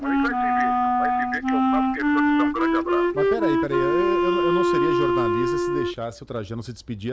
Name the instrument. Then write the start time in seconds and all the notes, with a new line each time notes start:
clarinet
0.00 C#4
0.28 B3
1.40 C4
1.98 D4
2.54 E4
2.85 F4
3.13 G4
3.37 E4
3.69 F4